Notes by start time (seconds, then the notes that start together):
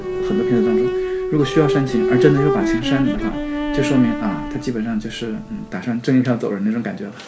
0.00 F#4
1.39 G4
1.89 F#4
2.35 G4
2.59 E4
2.82 C#4
3.05 D4
3.20 E4
3.31 D4